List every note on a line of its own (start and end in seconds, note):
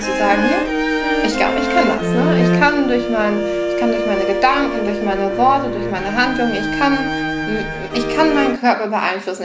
0.00 0.31 C4
0.00 0.99 D#4
0.00 0.67 C5
0.00 0.65 G#5
0.31 0.64 D4
0.65 1.34 D#4
0.65 1.33 A#4
0.65 1.30 G5
1.00 1.31 D4
1.30 2.00 A3
1.30 1.97 C4
1.30 1.99 C5
1.30 1.96 F5
1.96 2.64 F3
1.96 5.94 F4
1.96 2.63 A4
1.96 2.62 D#5
2.63 5.28 A#3
2.63 7.90 A#4
2.63 5.94 D5
5.31 5.95 A#2
5.94 8.56 D#3
5.94 7.92 D#4
5.94 7.90 G5
7.90 8.56 A#3
7.90 8.56 G4
7.90 8.56 D#5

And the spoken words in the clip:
zu sagen, ja, ich glaube, ich kann das. Ne? Ich kann durch mein, ich kann durch meine Gedanken, durch meine Worte, durch meine Handlungen, ich kann, ich kann meinen Körper beeinflussen.